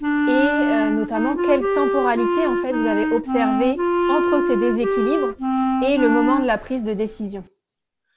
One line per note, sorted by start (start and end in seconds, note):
0.00 1.08 D4
1.09 1.35 D#4
1.35 1.59 F4
1.59 2.13 G4
2.13 2.67 F4
2.67 3.21 D#4
3.24 3.74 C4
3.74 4.79 F4
4.79 5.33 G4
5.38 5.92 C4
5.92 6.46 D4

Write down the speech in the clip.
Et notamment quelle temporalité en fait vous avez observé entre ces déséquilibres et le moment de la prise de décision.